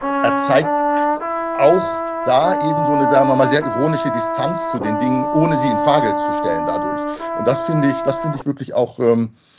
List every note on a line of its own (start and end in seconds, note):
0.01 0.61 C#4
0.62 1.19 D4
1.19 2.39 E4
2.40 3.60 D4
3.60 4.80 E4
4.82 7.18 D4
7.18 8.38 E4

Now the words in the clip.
er zeigt auch da eben so eine, sagen wir mal, sehr ironische Distanz zu den Dingen, ohne sie in Frage zu stellen dadurch. Und das finde ich, das finde ich wirklich auch ähm,